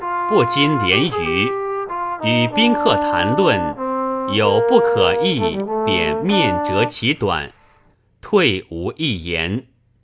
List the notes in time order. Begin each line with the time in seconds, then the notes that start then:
0.00 F4
0.91 G4
1.11 G#4
1.24 G4
1.89 F4
2.19 D#4
2.51 D4
3.76 C4
4.41 A#3
5.37 A3
5.51 G3
5.65 A3
6.30 D4